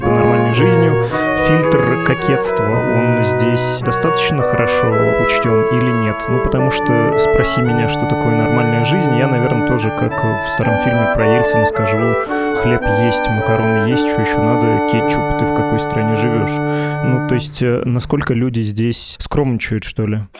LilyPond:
<<
  \new Staff \with { instrumentName = "trumpet" } { \time 4/4 \tempo 4 = 110 cis''2 dis''4 cis''4~ | cis''8 b'2~ b'8 cis''4 | d''4 e''4 cis''2 | d''4 e''4 fis''2~ |
fis''2 g''8 a''4 g''8~ | g''8 a''4 e''4 fis''4 g''8~ | g''4. fis''2~ fis''8~ | fis''1 | }
  \new Staff \with { instrumentName = "horn" } { \time 4/4 f'4 fis'4 b'16 cis''16 b'4 gis'8 | ais'4 fis'2 ais'4 | b'2 a'2~ | a'1~ |
a'2.~ a'8 d''8~ | d''4. cis''8 b'8 a'4 b'8~ | b'8 a'2.~ a'8~ | a'1 | }
  \new Staff \with { instrumentName = "trombone" } { \time 4/4 gis4 ais4 fis'4 gis'4 | fis'8 e'8 dis'2 fis'4~ | fis'4 e'2. | d'4. cis'8 d'2~ |
d'2~ d'8 e'4 d'8 | e'8 fis'8 d'8 a'8 g'8 fis'8 e'8 d'8~ | d'8 e'4 d'2~ d'8~ | d'1 | }
  \new Staff \with { instrumentName = "tuba" } { \time 4/4 cis4 ais,4 dis4 e4 | fis4 b,2 fis4 | b4 gis4 a4. g8 | fis8 d8 a4 d2~ |
d4. d'4 cis'4 b8~ | b8 a2 d'8 cis'8 b8~ | b8 cis'4 d'2 d8~ | d1 | }
>>